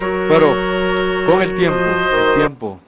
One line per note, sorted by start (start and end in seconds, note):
0.00 1.67 F#3
0.00 2.48 F#4
0.00 1.65 A#4
0.00 1.66 C#5
1.66 2.09 F3
1.66 2.48 C5
1.66 2.48 D#5
2.10 2.48 D#3